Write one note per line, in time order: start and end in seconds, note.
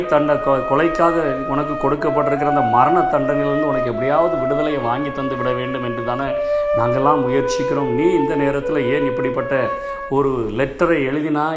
0.00 1.95 D#5
1.97 2.36 E5
2.36 3.12 F#5
3.12 3.90 D#5
3.91 4.68 E5
4.68 6.24 C#5
6.25 7.02 D5
7.02 7.78 B4
7.78 8.56 A4
8.61 9.36 B4
9.36 10.14 C#5